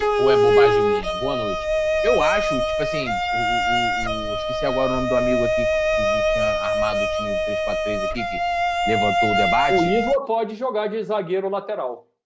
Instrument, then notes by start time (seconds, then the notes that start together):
violin
0.00 G#4
1.03 D#5
3.05 F5
4.06 D#5
8.16 F5